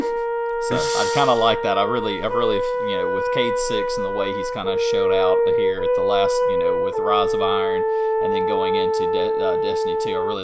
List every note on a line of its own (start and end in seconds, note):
0.00 2.29 A#4
2.29 4.59 B4
4.64 5.77 A#4
5.77 6.92 B4
6.92 10.38 A4